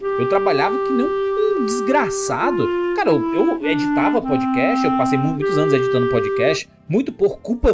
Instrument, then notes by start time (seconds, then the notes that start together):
clarinet
0.00 G4
2.39 F4
3.01 E4
3.59 D4
4.20 C4
5.38 G4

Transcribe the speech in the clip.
Eu trabalhava que nem um, um desgraçado. Cara, eu, eu editava podcast, eu passei mu- muitos anos editando podcast, muito por culpa